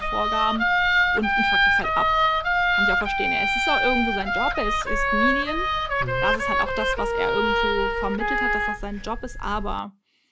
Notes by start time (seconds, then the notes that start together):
0.00 D#5
0.59 F5
1.22 G5
1.83 D#5
2.43 F5
3.04 G5
4.25 F5
4.54 D#5
4.85 C#5
5.46 D#5
5.89 C#5
6.07 C5
6.38 C#5
6.66 C5
6.96 A#4
8.19 G#4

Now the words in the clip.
Vorgaben und ihn fuckt das halt ab. Kann ich auch verstehen. Es ist auch irgendwo sein Job, er ist, ist Comedian, mhm. das ist halt auch das, was er irgendwo vermittelt hat, dass das sein Job ist, aber